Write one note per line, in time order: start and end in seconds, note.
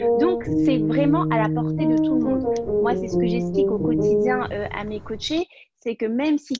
0.00 0.44 A#3
0.47 1.77 D#3
1.77 2.21 D#4
2.24 2.43 C4
2.43 2.66 A#3
2.67 2.88 G#3
2.88 3.10 F#3
3.11 3.53 F3
3.53 3.75 G3
3.79 3.97 D#3
3.97 4.41 G#3